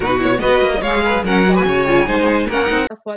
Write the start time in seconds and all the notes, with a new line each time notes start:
0.00 B2 D#4 F#4 B4
0.18 E4 C#5
0.39 B3 F#4 B4 D#5
0.60 A#3
0.73 D#5
0.81 G#3 G#4 C#5 F5
1.04 B4
1.22 F#3 C#4 A#4 F#5
1.46 F#4
1.54 B4 G#5
1.66 C#3 C#5
1.87 F4
2.06 G#3 D#4 C5
2.46 A#3 C#4 A#4 F#5
2.66 C4 D#4